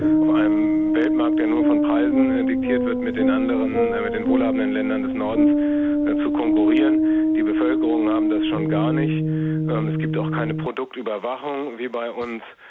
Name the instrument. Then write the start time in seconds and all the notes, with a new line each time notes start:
tuba
0.00 D#4
1.57 D4
2.10 C4
2.63 B3
3.18 C4
3.74 A#3
4.24 C4
5.34 D4
6.39 D#4
8.52 D#3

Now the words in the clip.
auf einem Weltmarkt, der nur von Preisen äh, diktiert wird, mit den anderen, äh, mit den wohlhabenden Ländern des Nordens äh, zu konkurrieren. Die Bevölkerung haben das schon gar nicht. Ähm, es gibt auch keine Produktüberwachung wie bei uns.